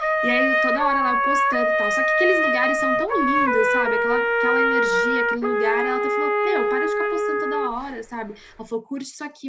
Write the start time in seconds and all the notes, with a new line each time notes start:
0.00 D#5
0.78 C#5
1.52 D#5
3.09 C#5
3.46 B4
3.84 A#4
5.42 G#4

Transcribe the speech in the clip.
E aí toda hora lá eu postando e tal. Só que aqueles lugares são tão lindos, sabe? Aquela, aquela energia, aquele lugar. Ela até falou: Meu, para de ficar postando toda hora, sabe? Ela falou: curte isso aqui.